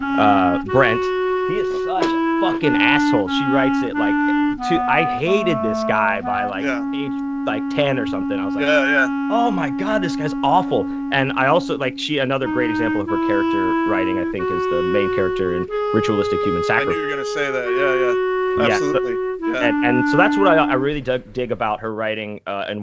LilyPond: \new Staff \with { instrumentName = "clarinet" } { \time 4/4 \tempo 4 = 92 cis'4 fis'2 e'4 | d'4 cis'4 d'4 b4 | a4. b8 cis'2~ | cis'1~ |
cis'2. dis'4 | e'2 fis'2 | gis'2. fis'4~ | fis'4.~ fis'16 e'16 d'2 | }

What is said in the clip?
Uh, Brent. He is such a fucking asshole. She writes it like to I hated this guy by like Yeah. page like 10 or something. I was like, yeah, yeah. oh my god this guy's awful and i also like she another great example of her character writing i think is the main character in ritualistic human Sacrifice. I knew you were gonna say that. Yeah, yeah. Yeah, so- Absolutely. Yeah. and, and so that's what i, I really dug, dig about her writing uh, in